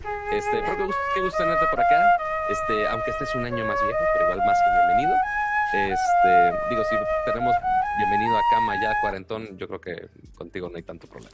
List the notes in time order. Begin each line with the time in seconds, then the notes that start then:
0.03 G#4
0.87 C#5
1.32 D#5
1.76 F5
2.17 D#5
3.49 C#5
3.91 D#5
4.36 F5
5.01 F#5
5.22 G#5
5.88 F#5
6.07 F5
6.50 D#5
7.38 F5
7.61 F#5
7.82 G#5
8.25 A#5
8.68 G#5